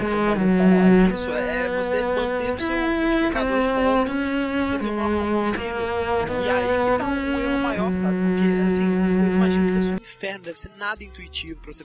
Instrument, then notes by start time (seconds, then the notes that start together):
cello
0.00 G#3
0.36 F#3
1.09 B3
2.58 E4
3.32 C4
4.07 C#4
4.79 G#3
5.56 A#3
6.27 B3
7.00 C#4
7.76 F#3